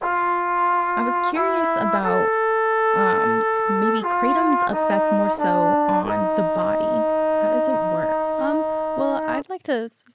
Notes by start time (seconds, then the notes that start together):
0.02 F4
1.35 E4
2.03 A4
4.03 F4
4.71 D#4
5.37 D4
6.07 D#4